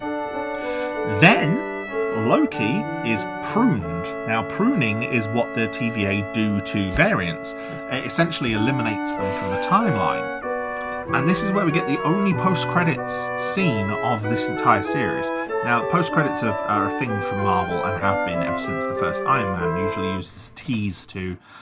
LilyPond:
<<
  \new Staff \with { instrumentName = "trumpet" } { \time 4/4 \tempo 4 = 95 fis''2 e''2 | fis''2 e''2~ | e''1~ | e''4. fis''4 e''8 g''8 fis''8~ |
fis''8 d''4 cis''8 d''16 e''16 cis''4 b'8~ | b'8 d''4 e''4 fis''4 gis''8~ | gis''8 a''2~ a''8 g''4~ | g''8 f''8 e''4 d''4 c''4 | }
  \new Staff \with { instrumentName = "horn" } { \time 4/4 a'4 b'2 a'4~ | a'1~ | a'1~ | a'2~ a'8 b'4 cis''8~ |
cis''8 b'2 ais'4 fis'8~ | fis'8 b'4 a'8 gis'8 fis'4 b'8~ | b'8 cis''4 d''4 a'8 b'4 | c''8 d''4 c''4 b'8 a'4 | }
  \new Staff \with { instrumentName = "trombone" } { \time 4/4 d'2. cis'4 | d'2 cis'2~ | cis'1~ | cis'4. d'2 cis'8~ |
cis'8 fis'4 g'4 fis'8 e'8 d'8~ | d'8 fis'4 e'4 b'8 a'8 gis'8 | e'8 a'8 g'8 fis'8 e'8 fis'8 g'8 f'8 | e'8 d'8 e'16 f'16 g'4 f'8 e'4 | }
  \new Staff \with { instrumentName = "tuba" } { \time 4/4 d'8 cis'8 b8 a8 g4 a4 | d8 e8 fis8 d8 a2~ | a1~ | a4. d'4 b4 ais8~ |
ais8 b4 e4 fis4 b,8~ | b,8 b4 cis'4 dis'4 e'8~ | e'8 a4 d'8 cis'8 d'8 b8 g8 | a8 b8 c'4 g4 a4 | }
>>